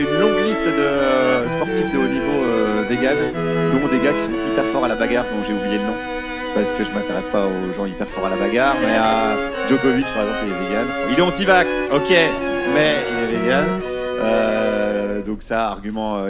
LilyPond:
<<
  \new Staff \with { instrumentName = "violin" } { \time 4/4 \tempo 4 = 126 d''4 e''4 fis''4 g''4~ | g''4 fis''2 e''4~ | e''4 fis''2.~ | fis''1~ |
fis''4 ais''4 gis''4 f''4 | fis''4 gis''8 fis''8 f''2 | fis''8 gis''8 a''4 gis''4 fis''4 | e''4 dis''2. | }
  \new Staff \with { instrumentName = "violin" } { \time 4/4 a'2 d''8 cis''8 b'8 a'8 | b'2~ b'8 a'8 gis'4 | b'4 cis''4 b'2~ | b'1~ |
b'4 cis''4 dis''4 cis''4~ | cis''4 dis''4 cis''2 | b'4 cis''2. | ais'4 b'2. | }
  \new Staff \with { instrumentName = "viola" } { \time 4/4 fis'4 e'4 d'4 e'4~ | e'2 dis'4 b4 | e'2~ e'8 cis'8 dis'4~ | dis'1~ |
dis'4 fis'8 f'8 dis'4 gis'4 | ais'4 gis'2. | fis'2 f'4 fis'4~ | fis'1 | }
  \new Staff \with { instrumentName = "cello" } { \time 4/4 d'4 cis'4 b8 a8 e8 fis8 | g8 a8 b4 b,4 e4 | gis4 a4 b2~ | b1~ |
b4 ais4 c'4 cis'4 | c'8 ais8 c'4 cis'2 | d'4 cis'4. b8 ais4 | fis4 b2. | }
>>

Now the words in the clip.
y a une longue liste de sportifs de haut niveau euh, vegan, dont des gars qui sont hyper forts à la bagarre, dont j'ai oublié le nom. Parce que je m'intéresse pas aux gens hyper forts à la bagarre. Mais à Djokovic, par exemple, il est vegan. Bon, il est anti-vax, ok, mais il est vegan. Euh, donc ça, argument euh,